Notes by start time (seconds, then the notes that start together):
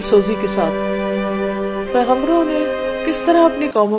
0.00 G3 G4 B4 D5
1.85 C4 C5 D#5
2.83 G#4